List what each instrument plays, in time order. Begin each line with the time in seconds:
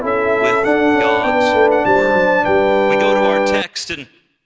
0.00 tuba C#4, trombone E4, horn A4, trumpet E5
0.64 trombone D4, tuba D4, trumpet F#5
0.94 tuba C#4
1.23 tuba B3, horn B4, trumpet G5
1.53 tuba A3
1.71 trumpet F#5
1.85 tuba G3, horn C5, trumpet A5
2.14 tuba F#3
2.43 tuba G3, horn B4, trumpet G5